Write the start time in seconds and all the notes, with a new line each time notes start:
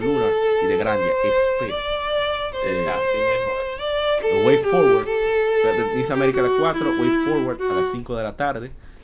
0.00 A4
0.84 C5
1.68 D5
2.52 C5
3.78 D5
4.22 A4
4.63 G4
5.05 A4
6.13 G4
6.33 F#4
6.73 E4
7.58 F#4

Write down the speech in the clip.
Lunar y de Grandia. Espero. Eh, así mismo es. Way Forward. Eh, Nice América a las 4. Way Forward a las 5 de la tarde.